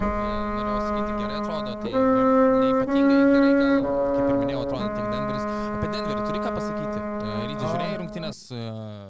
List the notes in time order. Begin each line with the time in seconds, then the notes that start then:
0.00 G#3
1.90 C4
2.86 C#4
3.81 C#3
4.77 G#3